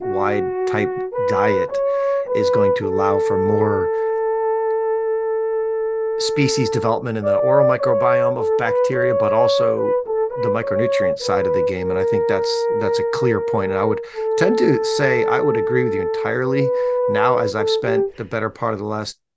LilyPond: \new Staff \with { instrumentName = "horn" } { \time 4/4 \tempo 4 = 106 fis'2 b'4 cis''4 | b'4 a'2.~ | a'1~ | a'8. d''4 cis''4 a'8 b'8 cis''16~ |
cis''4~ cis''16 b'8 a'8 b'8 cis''4 b'16~ | b'8. ais'2.~ ais'16~ | ais'4 a'2.~ | a'4 b'2 a'8 g'8 | }